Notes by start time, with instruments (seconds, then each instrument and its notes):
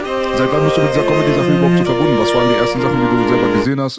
0.00 cello C4, viola G4, violin C5 D#5
0.49 cello A#3
0.94 cello A3, viola F4
1.40 cello F3
1.84 cello A#3, violin A#4 D5
2.76 viola D4, violin F4 A#4
3.20 cello G#3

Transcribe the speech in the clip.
Seit wann bist du mit dieser Comedy-Sache überhaupt so verbunden? Was waren die ersten Sachen, die du selber gesehen hast?